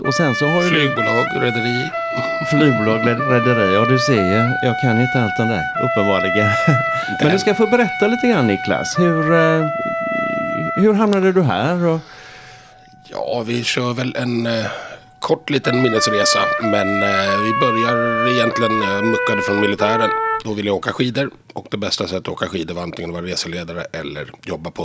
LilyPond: \new Staff \with { instrumentName = "trumpet" } { \time 4/4 \tempo 4 = 94 d''4. e''8 fis''4 e''4~ | e''4 d''4. e''8 fis''4~ | fis''4 e''2 fis''4~ | fis''2 d''4 e''4~ |
e''4 fis''2.~ | fis''1~ | fis''8 e''8 d''4 e''4 cis''4 | d''4 cis''8 b'4. a'4 | }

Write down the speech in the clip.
Och sen så har Flygbolag, rederi. Flygbolag, rederi. Ja, du ser ju. Jag kan ju inte allt om det, uppenbarligen. Men du ska få berätta lite grann, Niklas. Hur, eh, hur hamnade du här? Ja, vi kör väl en eh, kort liten minnesresa. Men eh, vi börjar egentligen när jag muckade från militären. Då ville jag åka skidor. Och det bästa sättet att åka skidor var antingen att vara reseledare eller jobba på